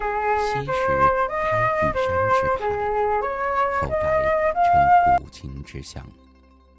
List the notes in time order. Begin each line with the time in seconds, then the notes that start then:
0.00 G#4
0.67 C5
1.28 D#5
1.94 C5
2.59 G#4
3.21 C#5
3.88 D#5
4.54 F5